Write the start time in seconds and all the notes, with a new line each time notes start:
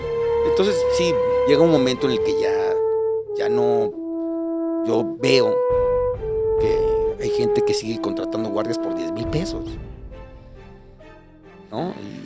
0.00 A#4
0.63 B4
1.97 A4
3.25 G#4
3.92 E4
5.19 B4
6.19 A4
7.16 G#4
7.83 E4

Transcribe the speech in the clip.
entonces, sí, llega un momento en el que ya, ya no, yo veo que hay gente que sigue contratando guardias por 10 mil pesos. ¿No?